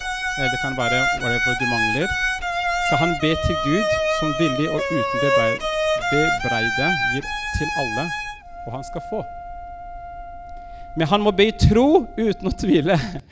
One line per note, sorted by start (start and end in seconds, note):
0.00 0.79 F#5
0.79 1.19 F5
1.20 1.59 F#5
1.59 1.99 G#5
2.00 2.40 F#5
2.41 3.19 F5
3.19 4.78 D#5
4.78 5.58 C#5
5.60 6.00 D#5
6.00 6.39 F5
6.39 7.19 G5
7.22 8.41 G#5
8.41 13.20 F5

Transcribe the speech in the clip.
eller det kan være whatever du mangler, skal han be til Gud, som villig og uten bebreide gir til alle, og han skal få. Men han må be i tro uten å tvile.